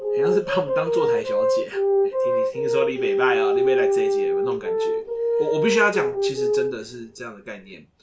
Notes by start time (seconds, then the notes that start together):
0.00 G#4
0.45 C#5
0.66 C5
0.84 A#4
1.23 C5
1.72 G4
2.11 C5
2.54 A#4
2.94 G4
4.62 A4
5.07 A#4
5.91 G#4
6.13 G4
6.33 G#4